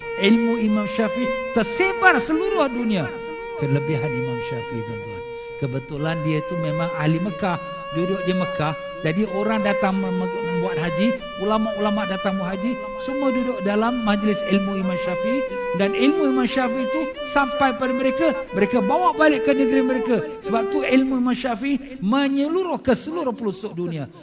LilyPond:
\new Staff \with { instrumentName = "violin" } { \time 4/4 \tempo 4 = 91 ais'4 c''4. ais'4 a'8 | ais'1~ | ais'4 c''2 cis''4~ | cis''2 c''4 ais'4~ |
ais'8 c''8 d''2 c''4~ | c''4 d''4. c''4 b'8 | g'4 c''4 d''4 c''4 | b'4 a'2 g'4 | }